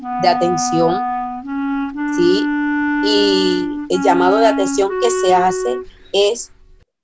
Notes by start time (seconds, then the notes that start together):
0.00 B3
1.43 C#4
1.94 D4
3.88 C#4
4.86 F#4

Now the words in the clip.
de atención, ¿sí? Y el llamado de atención que se hace es